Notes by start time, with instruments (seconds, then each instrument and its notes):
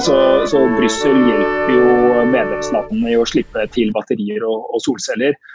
0.00 bassoon G#3, clarinet F4, oboe B4, flute D5
0.49 bassoon A3, clarinet E4, oboe A4, flute C#5
0.96 bassoon D3, clarinet F#4, flute D5